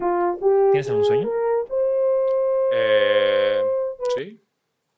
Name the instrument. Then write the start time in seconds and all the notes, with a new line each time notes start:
horn
0.00 F4
0.41 G4
0.84 G#4
1.23 A#4
1.69 C5
3.99 B4